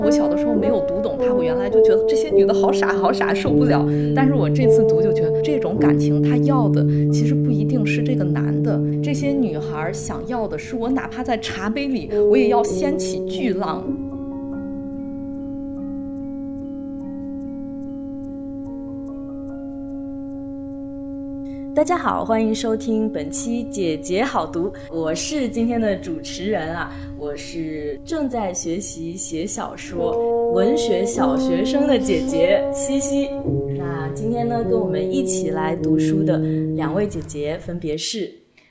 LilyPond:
\new Staff \with { instrumentName = "tuba" } { \time 4/4 \tempo 4 = 52 d'8 cis'8 b8 a8 g4 d4 | a4 d2. | a2~ a8 gis8 fis4 | cis'1~ |
cis'1~ | cis'1~ | cis'2 ais4 c'4 | cis'4 cis4 fis4 dis4 | }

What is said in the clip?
我小的时候没有读懂她，我原来就觉得这些女的好傻好傻，受不了。但是我这次读就觉得这种感情，她要的其实不一定是这个男的，这些女孩想要的是我，哪怕在茶杯里，我也要掀起巨浪。大家好，欢迎收听本期《姐姐好读》，我是今天的主持人啊，我是正在学习写小说、文学小学生的姐姐西西。那今天呢，跟我们一起来读书的两位姐姐分别是：